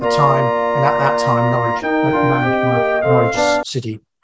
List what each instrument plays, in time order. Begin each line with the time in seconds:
0.00 tuba A#3, trombone F4, horn D5, trumpet A#5
1.80 tuba D#4, trombone D#4, horn A#4, trumpet G5
2.12 tuba D4, trombone F4
2.41 tuba C4, trombone G4, horn D#5
2.73 tuba A#3
3.01 tuba A3, trombone C4, trumpet F5
3.34 tuba B3, trombone D4, horn D5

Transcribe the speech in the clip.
the time. And at that time, Norwich uh, managed by Norwich City